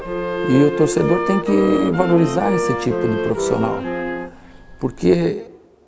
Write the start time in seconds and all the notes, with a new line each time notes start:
0.00 F3 F4 A4 C5
0.95 A#3 A#4 D5
1.45 G3 A#3 D#5
1.92 A3 C4 F4 F5
2.15 D#5
2.38 A#3 D5
2.87 F3 A3 C5
3.33 E3 G3 G4 A#4
3.56 C4
3.82 F3 F4 G#4